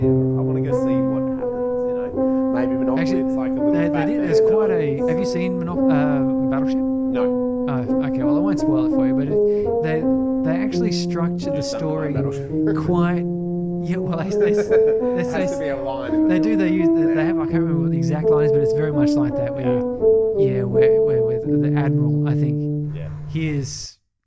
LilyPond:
\new Staff \with { instrumentName = "tuba" } { \time 4/4 \tempo 4 = 84 c4 c'4 b4 c'4~ | c'4 d'4 a4 b4 | c'2 b4 c'8 d'8 | dis'8 c'8 gis8 ais8 c'4 f4 |
cis'4 cis8 dis8 f4. fis8 | gis8 a8 b8 cis'4 dis'4 e'8~ | e'8 e4 a4 d'8 cis'8 b8 | a8 g8 a4 d2 | }